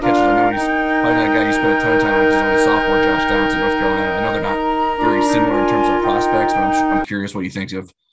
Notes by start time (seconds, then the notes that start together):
0.00 D4 F4 A#4 F5
0.51 D#4 G5
1.60 D#3
3.95 D#4
4.44 A#5
4.97 D4 F4
5.25 D#4
5.49 F4 G#5
6.00 D#4 G5
6.56 D#4